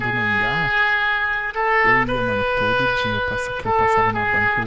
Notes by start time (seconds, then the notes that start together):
0.00 G#4
1.54 A4
2.07 B4
3.64 A4
4.13 G#4